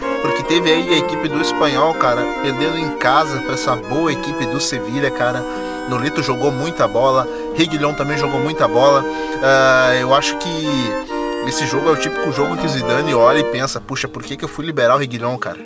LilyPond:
<<
  \new Staff \with { instrumentName = "violin" } { \time 4/4 \tempo 4 = 141 cis''4 c''2 ais'4 | f''2. fis''4~ | fis''4 gis''2 fis''4~ | fis''1~ |
fis''2 f''2 | g''1~ | g''4 a''4 ais''4 g''4~ | g''4 f''8 dis''8 d''8 dis''8 d''4 | }
  \new Staff \with { instrumentName = "saxophone" } { \time 4/4 c''8 ais'4. a'4 f'4 | ais'1 | b'1~ | b'1~ |
b'2. ais'4~ | ais'1~ | ais'4 c''4 ais'2 | dis''8 d''8 c''8 ais'8 a'4 ais'4 | }
  \new Staff \with { instrumentName = "clarinet" } { \time 4/4 cis'8 f'8 fis'8 c'8 f'8 dis'8 d'4~ | d'8 dis'8 f'8 dis'8 f'8 d'8 dis'4~ | dis'4 e'2 dis'4~ | dis'1~ |
dis'2. d'4 | dis'1 | d'4 dis'4 f'4 dis'8 f'8 | g'4 c'4 f'2 | }
  \new Staff \with { instrumentName = "bassoon" } { \time 4/4 ais4 dis4 f4 ais,4 | ais8 c'8 d'8 c'8 d'8 ais8 dis'8 cis'8 | b8 a8 gis8 fis8 e4 b4~ | b1~ |
b4 ais4 gis4 ais4 | dis2. dis'4 | d'4 c'4 d'4 dis'8 d'8 | c'8 ais8 a8 g8 f4 ais4 | }
>>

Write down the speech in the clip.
porque teve aí a equipe do espanhol, cara, perdendo em casa para essa boa equipe do Sevilha, cara. Nolito jogou muita bola, Reguilhão também jogou muita bola. Uh, eu acho que esse jogo é o típico jogo que Zidane olha e pensa, puxa, por que, que eu fui liberar o Reguilhão, cara?